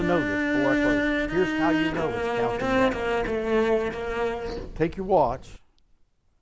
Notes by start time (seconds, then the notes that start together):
0.00 D4
1.29 D#4
1.97 A#3
2.60 C4
2.92 A#3
3.26 A3
3.91 A#3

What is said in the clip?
to know this before I close, here's how you know it's counting down. Take your watch